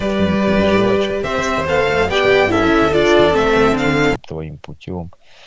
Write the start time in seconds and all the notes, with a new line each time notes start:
0.00 G3 G4 B4 D5
1.22 C4 C5 E5
1.65 B3 A4 F5
1.87 A3
2.08 B3 G4 D5 G5
2.48 C#4 E4 A4 E5
2.92 D4 F4 D5
3.31 A3 C4 E5
3.71 D3 F5